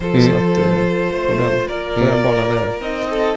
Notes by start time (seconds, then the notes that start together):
0.00 F3 F4 A4 C5
1.10 A3 C5
1.67 A#3 A#4 D5
2.80 C4 D#4 D#5
3.10 A4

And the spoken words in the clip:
Mm. Så att eh, på, den, på Mm. den banan är det.